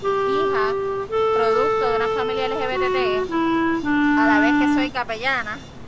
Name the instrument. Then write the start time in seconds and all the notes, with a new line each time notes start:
clarinet
0.01 G4
1.09 A4
2.71 F#4
3.28 E4
3.82 D4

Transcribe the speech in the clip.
hija, producto de una familia LGBT, a la vez que soy capellana,